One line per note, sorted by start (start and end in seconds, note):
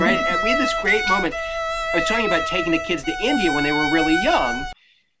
0.00 0.85 E5
0.85 1.27 F#5
1.31 3.03 E5
3.03 4.73 F#5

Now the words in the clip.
right? And we had this great moment. I was talking about taking the kids to India when they were really young,